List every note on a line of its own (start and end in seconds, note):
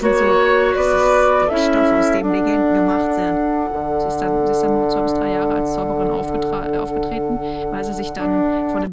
0.00 0.75 A#3
0.00 1.48 F#4
0.00 0.76 C#5
0.00 0.75 C#5
0.75 1.49 B3
0.75 1.45 B4
0.75 1.49 D5
1.45 2.21 C#4
1.45 2.20 E4
1.45 8.86 A4
1.45 2.20 E5
2.20 8.87 D4
2.20 3.69 D4
2.20 8.87 F#5
3.72 8.17 D3
8.17 8.87 D4